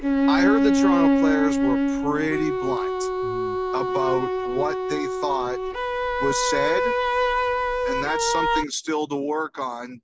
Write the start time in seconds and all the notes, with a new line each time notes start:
0.00 C#4
2.29 F#4
5.74 B4
8.06 A#4